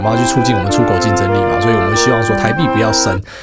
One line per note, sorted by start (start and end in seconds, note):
0.00 0.66 C3
0.00 0.65 E4
0.00 0.34 C5
0.00 0.62 G5
0.35 0.66 B4
0.62 0.96 D4
0.62 2.54 F4
0.62 1.29 A4
0.62 1.88 F5
0.96 1.26 C4
1.26 1.58 A#3
1.26 2.56 D5
1.60 1.91 A3
1.89 2.25 A#3
1.89 3.16 G5
2.26 2.56 G3
2.54 3.18 C4
2.54 3.17 E4
2.54 2.86 C5
2.86 3.18 A#4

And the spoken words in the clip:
我们要去促进我们出口竞争力嘛，所以我们希望说台币不要升。